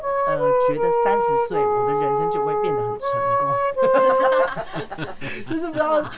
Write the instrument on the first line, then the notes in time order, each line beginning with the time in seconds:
saxophone
0.00 C#5
0.36 B4
0.74 A#4
1.48 G#4
2.99 C#5
3.74 C5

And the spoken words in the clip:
呃觉得三十岁我的人生就会变得很成功 就是不知道